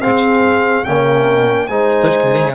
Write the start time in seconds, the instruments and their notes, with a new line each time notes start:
0.00 tuba C4, trombone C4, horn G#4, trumpet F5
0.84 tuba A#3, trombone C#4, horn A#4, trumpet G5
1.67 tuba G#3, trombone D#4, horn C5, trumpet G#5